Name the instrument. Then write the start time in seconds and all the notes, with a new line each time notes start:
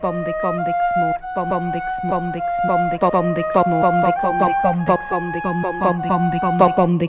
flute
0.00 D#5
0.58 F5
1.20 F#5
2.37 F5
2.98 D#5
3.57 F5
4.15 G5
4.78 G#5
5.96 F#5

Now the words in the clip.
bombic bombic small bombic bombic bombic bombic small bombic bombic bombic bombic bombic bombic bombic